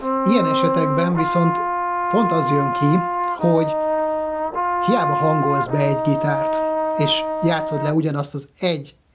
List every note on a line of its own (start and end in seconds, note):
0.00 1.13 C4
1.15 3.39 F4
3.39 4.52 D#4
4.54 5.68 F4
5.68 7.93 D#4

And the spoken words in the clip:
Ilyen esetekben viszont pont az jön ki, hogy hiába hangolsz be egy gitárt, és játszod le ugyanazt az egy,